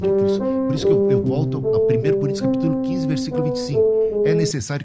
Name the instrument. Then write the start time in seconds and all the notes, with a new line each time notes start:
tuba
0.01 G3
0.39 C4
0.82 G3
1.23 C3
1.63 A3
2.02 G3
2.40 C4
3.31 B3
3.73 A3
4.10 G#3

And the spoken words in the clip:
de Cristo. Por isso que eu, eu volto a 1 Coríntios capítulo 15, versículo 25. É necessário